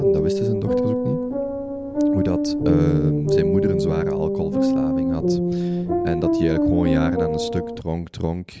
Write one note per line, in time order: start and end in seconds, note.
0.00 0.65 G3
0.66 1.30 B3
1.30 1.94 C#4
1.94 2.59 D4
2.60 3.25 D3
3.25 4.52 G3
4.52 5.17 C4
5.21 5.87 F3
5.88 6.21 F4
6.22 6.54 E4
6.54 6.84 D4
6.84 7.14 C4
7.14 7.79 A#3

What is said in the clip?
en dat wisten zijn dochters ook niet, hoe dat eh, zijn moeder een zware alcoholverslaving had. En dat hij eigenlijk gewoon jaren aan een stuk dronk, dronk.